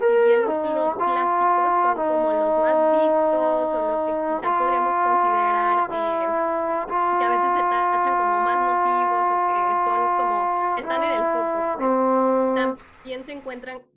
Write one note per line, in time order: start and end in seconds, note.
0.00 0.46 A#4
0.46 0.96 D#4
0.99 1.96 F4
1.96 4.42 D#4
4.44 5.89 F4
5.89 6.88 E4
6.88 10.82 F4
10.83 11.78 E4
11.78 12.76 C4